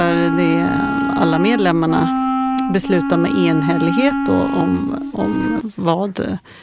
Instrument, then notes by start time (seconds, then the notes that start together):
clarinet
0.00 C#4
1.84 C4
2.81 C#4
5.14 D#4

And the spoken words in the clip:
där det är alla medlemmarna besluta med enhällighet om, om vad